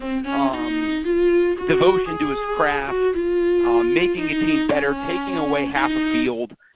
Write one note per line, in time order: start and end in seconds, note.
0.00 0.24 C4
0.24 0.50 C#4
0.53 1.04 D#4
1.04 1.56 F4
1.58 2.05 F#4
2.05 2.83 G#4
2.87 3.14 F#4
3.14 4.17 F4
4.17 4.69 D#4
4.69 5.73 C#4
5.75 6.27 D#4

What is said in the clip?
um, devotion to his craft, um, making a team better, taking away half a field.